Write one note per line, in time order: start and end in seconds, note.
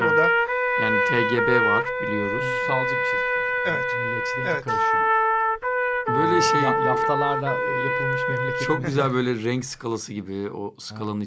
0.00 0.47 A#4
0.47 1.37 B4
1.37 1.83 A#4
1.84 4.63 B4
4.67 5.60 A4
5.62 6.05 B4
6.05 7.45 A4
7.45 8.84 B4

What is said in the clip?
Evet. O da yani TGB var biliyoruz. Ulusalcı bir çizgi. Evet. Milliyetçi deyince evet. karışıyor. Böyle şey ya, yaftalarla yapılmış memleket. Çok güzel böyle renk skalası gibi o skalanın evet.